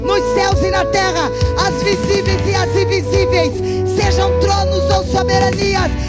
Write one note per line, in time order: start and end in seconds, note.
0.02 0.51 B4
0.51 1.01 C#5
1.01 2.51 B4
2.51 3.02 A#4
3.02 3.51 B4
3.51 4.02 F#4
4.02 4.52 B4
4.54 5.05 C#5
5.06 5.56 B4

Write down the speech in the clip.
nos céus e na terra, as visíveis e as invisíveis, sejam tronos ou soberanias,